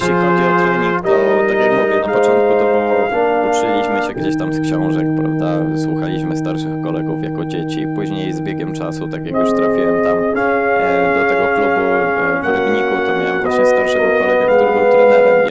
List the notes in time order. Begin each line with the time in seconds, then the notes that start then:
0.00 F3 F4 G#4 C5
1.02 G3 D#4 A#4 D#5
2.05 G#3 C5 F5
3.11 A#3 D4 A#4
4.12 D#3 D#4 G5
9.29 C4 G#4 D#5
10.33 C#4 F5
12.42 A#3 F#4 F#5
13.42 B3 D#5
13.96 A#3
14.20 B3
14.46 G#3 B4 F5